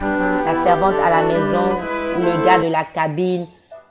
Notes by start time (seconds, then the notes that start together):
0.00 G3 B3 D4 G4
0.18 F#3
0.44 E3 E4
0.64 G4
0.86 D3 D4 A4
1.10 F#4
1.32 G3 G4 B4
1.76 G#3 E4 B4
2.18 A3 A4 C5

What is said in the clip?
la servante à la maison ou le gars de la cabine